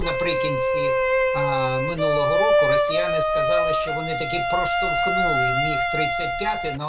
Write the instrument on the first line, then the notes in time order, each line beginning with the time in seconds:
violin
0.02 C5
1.98 D5
2.90 D#5
3.87 F5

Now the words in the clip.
наприкінці е, минулого року, росіяни сказали, що вони таки проштовхнули Міг 35 на